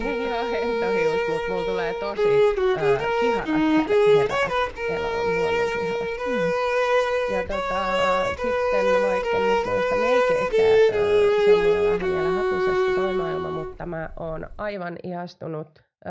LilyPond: \new Staff \with { instrumentName = "violin" } { \time 4/4 \tempo 4 = 140 ais'1~ | ais'4 gis'4 fis'8 gis'8 ais'4 | dis'4 gis'4 cis''8 b'8 ais'4~ | ais'2~ ais'8 b'4.~ |
b'4. cis''2 b'8~ | b'4. ais'4 b'4.~ | b'8 a'4 gis'2~ gis'8 | fis'1 | }